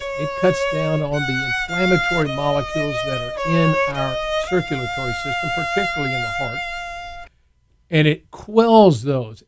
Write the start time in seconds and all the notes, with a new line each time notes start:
0.00 C#5
1.13 F#5
1.68 F5
2.25 D#5
3.37 C#5
3.94 D#5
4.46 F5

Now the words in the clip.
It cuts down on the inflammatory molecules that are in our circulatory system, particularly in the heart, and it quells those.